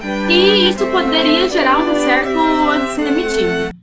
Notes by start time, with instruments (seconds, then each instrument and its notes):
0.00 cello G3, viola D4, violin B4 G5
0.75 cello A3, viola C4, violin C5 E5
1.48 cello B3, viola D4, violin G4 D5
2.22 viola C4, cello C4, violin E5
2.96 cello A3, violin A4 F#5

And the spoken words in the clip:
e isso poderia gerar um certo antissemitismo.